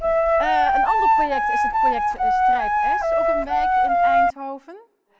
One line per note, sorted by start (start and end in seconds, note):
0.00 0.43 E5
0.44 0.65 F#5
0.65 0.85 G5
0.85 1.28 A5
1.29 1.72 G#5
1.72 1.92 A5
1.92 2.14 G#5
2.17 2.58 F#5
2.58 3.01 G#5
3.01 3.45 E5
3.47 3.88 F#5
3.88 4.30 F5